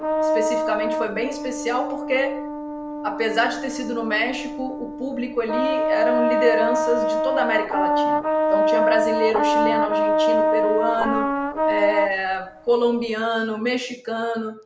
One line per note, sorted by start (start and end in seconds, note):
0.00 1.09 D#4
1.09 5.48 D4
5.48 7.68 D#4
7.73 8.22 D4
8.22 9.32 D#4
9.37 9.89 D4
9.89 10.99 D#4
11.03 11.55 C#4
11.55 12.10 D#4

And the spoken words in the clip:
especificamente foi bem especial porque, apesar de ter sido no México, o público ali eram lideranças de toda a América Latina. Então tinha brasileiro, chileno, argentino, peruano, é, colombiano, mexicano,